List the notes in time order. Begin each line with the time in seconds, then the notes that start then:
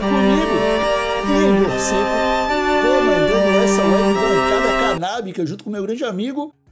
0.00 G3 G4 D5 A#5
0.40 A3
0.83 A#3
1.22 G3
1.65 C4 D#5 A5
2.48 D4 F#4 D5
3.31 G3 G4 A#5
4.14 C4 E5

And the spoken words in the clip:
Comigo, Igor Seco, comandando essa web bancada canábica junto com meu grande amigo